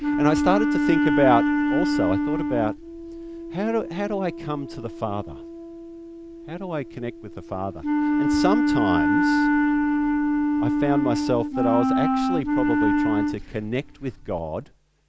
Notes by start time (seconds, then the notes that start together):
0.00 D4
2.74 E4
7.82 D4
11.51 C4
12.43 D4